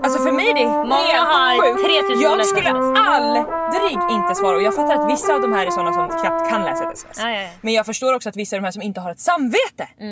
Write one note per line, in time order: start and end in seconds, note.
0.00 0.43 C4
0.43 0.87 D4
0.89 1.31 E4
1.31 1.74 F4
1.74 2.61 G4
2.62 3.03 C4
3.03 3.47 D4
3.49 3.92 E4
3.93 4.36 F4
4.36 4.75 G4
4.75 5.19 D4
5.23 5.65 G4
5.65 6.08 F4
6.08 6.95 E4